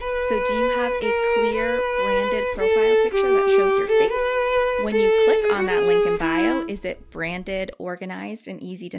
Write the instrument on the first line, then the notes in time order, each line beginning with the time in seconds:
violin
0.00 B4
1.01 A#4
1.52 B4
2.59 A4
3.11 G4
3.88 A4
4.09 B4
4.91 A4
5.42 G#4
5.57 F#4
5.68 G#4
6.21 E4